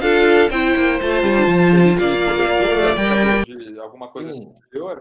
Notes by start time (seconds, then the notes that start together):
0.00 D4 F4 A4 F5
0.49 C4 E4 C5 G5
0.76 A#3
1.01 A3 F4 A5
1.23 G3
1.46 F3
1.97 A#3 D5 F5
2.71 A3
2.96 G3 A#4 G5